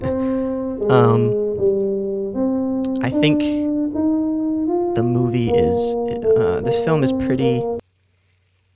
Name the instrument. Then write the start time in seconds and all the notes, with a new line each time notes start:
tuba
0.01 C4
0.79 G#3
1.57 G3
2.34 C4
3.12 D4
3.94 D#4
4.67 F4
5.47 A#3
6.22 A3
6.63 A#3
7.00 C4
7.40 A#3